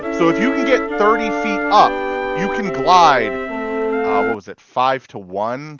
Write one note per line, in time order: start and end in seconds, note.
0.00 0.87 C#4
0.00 0.87 E4
0.00 1.75 A4
0.00 0.89 E5
0.87 2.61 D4
0.87 1.75 D4
0.87 1.75 F5
1.75 2.63 B3
1.75 3.50 G4
1.75 2.62 G5
2.63 4.34 C4
2.63 3.48 C4
2.63 3.91 E5
3.48 4.34 A3
3.48 4.34 A4
3.91 4.34 F5